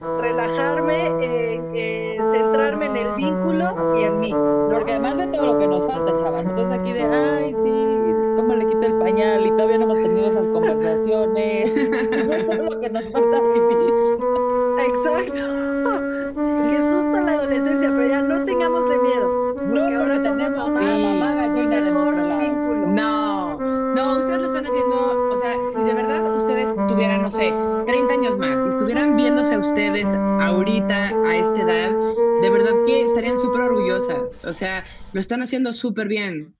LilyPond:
\new Staff \with { instrumentName = "bassoon" } { \time 4/4 \tempo 4 = 56 e2 a8 gis8 fis8 e8 | d8 cis8 d8 e8 fis8 d8 a4~ | a1~ | a16 ais4 b4 cis'4 d'8.~ |
d'16 cis'4 b4 cis'4 d'8.~ | d'2 c'4 b4 | a4 g8 a8 b8 c'8 d'4 | g4 a4 ais4 b4 | }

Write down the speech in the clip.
relajarme, eh, centrarme en el vínculo y en mí, porque además ve todo lo que nos falta, chaval. Entonces aquí de, ay, sí, ¿cómo le quito el pañal? Y todavía no hemos tenido esas conversaciones. ve todo lo que nos falta vivir. Exacto. Qué susto la adolescencia, pero ya no tengámosle miedo. Porque no, ahora tenemos mamá, mamá gallina de nuestro lado. Vínculo. No, no, ustedes lo están haciendo, o sea, si de verdad ustedes tuvieran, no sé, 30 años más y estuvieran viéndose a ustedes ahorita a esta edad, de verdad que estarían súper orgullosas. O sea, lo están haciendo súper bien.